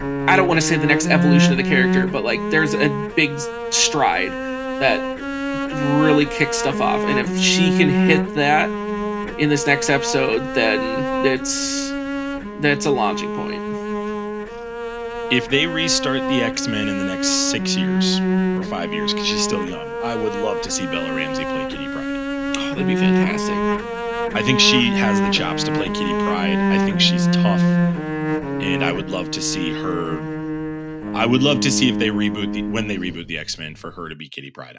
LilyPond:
\new Staff \with { instrumentName = "cello" } { \time 4/4 \tempo 4 = 58 cis8 dis8 f8 fis8 gis4 ais4 | c'4 cis'8 c'8 ais8 gis8 fis4 | gis4 ais4 c'4 cis'4 | gis2 ais4 c'4 |
cis'4 fis4 gis4 ais4 | c'4 cis'4 fis8 gis8 ais8 gis8 | g8 dis8 gis8 g8 f4 dis8 cis8 | dis2 gis,2 | }